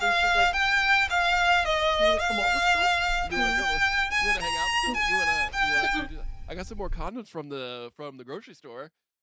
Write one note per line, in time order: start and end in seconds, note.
0.00 0.53 F5
0.53 1.08 G5
1.10 1.65 F5
1.65 2.19 D#5
2.19 3.29 F5
3.31 4.10 G5
4.10 4.38 G#5
4.40 4.94 A#5
4.94 5.49 G#5
5.52 6.08 G5